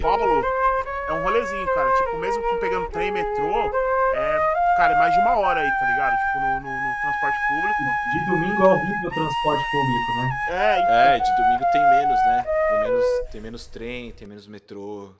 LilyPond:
\new Staff \with { instrumentName = "flute" } { \time 4/4 \tempo 4 = 145 ais'4 c''4 cis''2 | c''4 ais'2 gis'4~ | gis'4 c''4 dis''4 f''4~ | f''4 g''2. |
gis''1~ | gis''2 ais''2~ | ais''4 gis''8 fis''8 f''4 fis''4 | f''4 fis''4 dis''4 b'4 | }